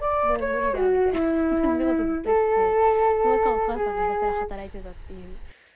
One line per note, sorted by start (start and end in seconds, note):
0.00 0.38 D5
0.40 0.74 C#5
0.74 1.11 F#4
1.12 2.25 E4
2.25 3.74 A4
3.74 4.49 G#4